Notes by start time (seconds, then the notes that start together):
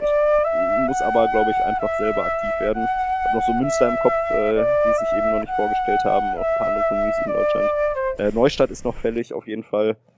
0.00 D5
0.44 E5
0.88 F#5
1.79 E5
2.72 F#5
3.61 E5
4.55 D5
4.97 E5
5.45 F#5
6.36 E5
7.27 D5
7.94 C5